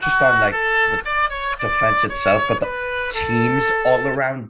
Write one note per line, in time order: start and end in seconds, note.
0.01 0.51 F#4
0.51 1.03 A4
1.04 1.29 D5
1.29 1.55 C#5
1.58 2.09 D5
2.09 2.61 C#5
2.62 3.14 B4
3.14 4.18 A4